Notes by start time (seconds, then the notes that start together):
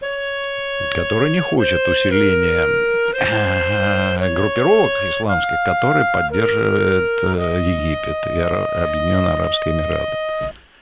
0.01 C#5
1.58 C5
2.11 A#4
3.13 C5
4.20 C#5
5.28 F5
6.30 A#4
7.37 D#5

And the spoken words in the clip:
которая не хочет усиления э, группировок исламских, которые поддерживает Египет и Объединенные Арабские Эмираты.